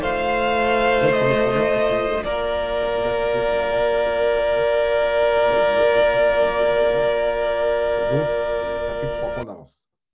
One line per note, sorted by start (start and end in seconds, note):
0.00 2.23 A3
0.00 9.43 F4
0.00 2.23 C5
0.00 1.12 F5
1.12 2.23 D#5
2.24 9.43 A#3
2.24 9.43 A#4
2.24 9.43 D5